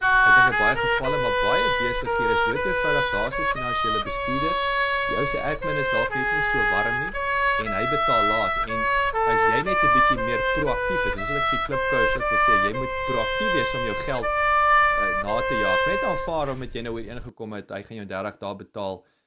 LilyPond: \new Staff \with { instrumentName = "oboe" } { \time 4/4 \tempo 4 = 118 fis'4 gis'8 ais'8 b'2 | ais'4 b'4. cis''8 dis''4 | cis''2. c''4 | gis'2 cis''4 e''4~ |
e''4 cis''4 a'4 d''4 | c''4 b'4 e''4 c''4 | d''4 c''2. | d''2 c''2 | }